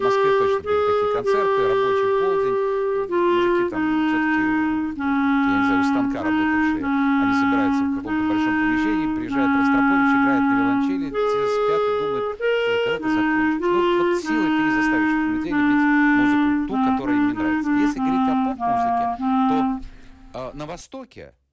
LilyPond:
\new Staff \with { instrumentName = "clarinet" } { \time 4/4 \tempo 4 = 97 g'4 gis'4 g'2~ | g'4 f'4 dis'2 | cis'2 dis'4 cis'4~ | cis'4 dis'2 cis'4~ |
cis'2 gis'2 | ais'4 dis'4 f'4 dis'4~ | dis'4 d'2 c'8 d'8 | dis'8 d'8 c'4 ais4 c'4 | }